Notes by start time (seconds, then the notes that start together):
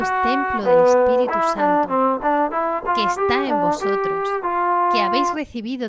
0.00 F#4
0.64 B3
1.29 E4
1.57 D4
1.88 C4
2.22 D4
2.51 E4
2.86 F4
3.17 G4
3.47 D4
3.80 G4
4.42 F4